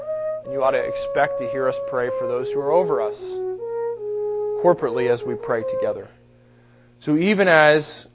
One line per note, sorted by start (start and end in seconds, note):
0.00 0.41 D#5
0.43 2.05 C#5
2.05 2.33 C5
2.33 3.15 G#4
3.18 3.58 F#4
3.58 3.96 A#4
3.96 4.77 G#4
4.79 5.18 A#4
5.18 5.38 G#4
5.39 5.59 A#4
5.59 5.99 C5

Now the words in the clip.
and you ought to expect to hear us pray for those who are over us corporately as we pray together. So, even as